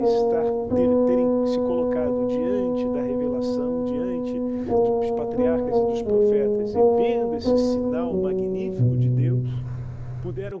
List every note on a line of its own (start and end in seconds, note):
0.00 0.69 A#3
0.70 4.66 B3
4.68 5.35 A#3
5.35 5.70 B3
5.70 6.04 A#3
6.04 6.73 G#3
6.74 7.43 A#3
7.44 8.10 B3
8.10 8.78 F#3
8.78 9.47 B2